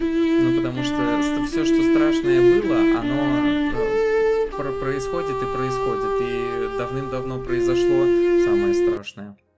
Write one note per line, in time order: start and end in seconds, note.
0.00 0.73 E4
0.75 1.50 D4
1.52 2.23 E4
2.23 2.61 F4
2.62 3.00 E4
3.00 3.74 D4
3.74 4.49 A4
4.51 7.47 G4
7.47 8.97 F4